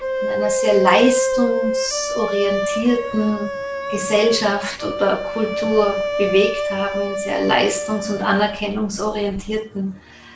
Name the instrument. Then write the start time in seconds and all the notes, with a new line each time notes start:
violin
0.00 C5
1.90 D5
2.86 C#5
4.78 D5